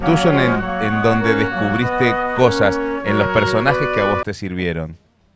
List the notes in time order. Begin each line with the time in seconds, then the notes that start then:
0.00 F#3 A#3 C#4 F#4
0.30 F3 G#3
0.58 F#3 F#4 C#5
0.64 A#3
0.89 G#3 B3
1.19 A#3 C#4
1.49 F#3 A#3
1.79 B3 D#5
2.38 A#3 C#4
2.45 C#5
3.04 F#3 F#4 A#4
3.64 B3 B4 D5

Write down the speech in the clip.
tuyo en, el, en donde descubriste cosas en los personajes que a vos te sirvieron?